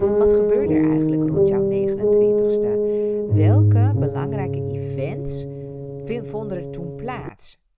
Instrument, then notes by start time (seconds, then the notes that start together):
tuba
0.00 G#3
0.65 D#3
1.35 G3
1.98 G#3
3.29 G#2
3.94 C#3